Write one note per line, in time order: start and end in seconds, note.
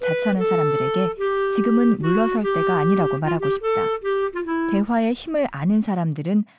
0.00 0.37 B4
0.37 1.17 A4
1.17 1.98 G4
2.00 2.40 F#4
2.41 3.22 G4
3.23 3.39 F4
3.39 3.59 G4
3.60 4.01 A4
4.02 4.32 G4
4.33 4.43 F4
4.43 4.84 E4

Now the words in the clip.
자처하는 사람들에게 지금은 물러설 때가 아니라고 말하고 싶다. 대화의 힘을 아는 사람들은